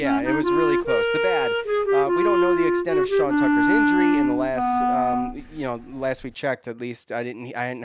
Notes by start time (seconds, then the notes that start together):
0.00 C#4
0.22 D#4
0.42 F4
0.84 A#4
1.65 G#4
1.85 G4
2.06 F4
2.85 F#4
3.08 G4
3.26 D4
4.53 B3